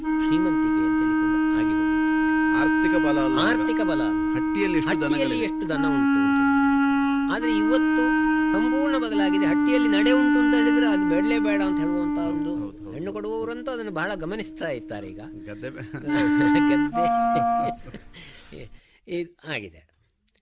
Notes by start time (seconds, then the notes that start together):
0.00 D#4
5.71 C#4
7.38 D#4
9.09 D4
12.68 D#4
16.05 D4
16.91 A#3